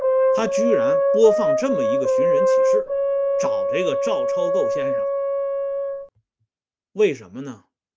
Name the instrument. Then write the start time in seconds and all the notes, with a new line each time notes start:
horn
0.00 C5
0.43 C#5
1.22 D#5
1.63 C#5
2.03 C5
2.86 C#5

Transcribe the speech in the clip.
他居然播放这么一个寻人启事，找这个赵超构先生，为什么呢？